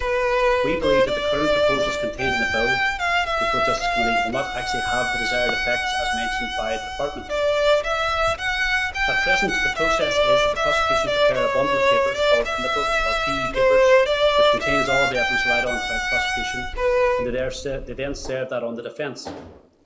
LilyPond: \new Staff \with { instrumentName = "violin" } { \time 4/4 \tempo 4 = 111 b'4. c''8 d''2 | g''4. f''8 e''4 f''4 | fis''1~ | fis''4. d''4 e''4 fis''8~ |
fis''8 g''4 fis''8 e''8 d''4 e''8~ | e''8 d''8 cis''4. d''8 e''4~ | e''4 c''4 d''4 e''8 f''8 | g''4 fis''2 b'4 | }